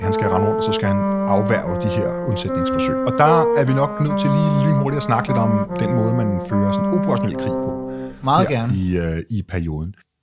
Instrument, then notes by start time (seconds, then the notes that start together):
bassoon
0.00 A3
0.81 G3
1.64 F3
2.45 C4
3.22 A#3
3.65 G#3
4.06 G3
4.86 G#3
5.26 G3
5.67 F3
6.48 G3
7.30 C3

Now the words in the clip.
Han skal rende rundt, og så skal han afværge de her undsætningsforsøg. Og der er vi nok nødt til lige lynhurtigt at snakke lidt om den måde, man fører sådan operationel krig på. Meget gerne. I, øh, I perioden.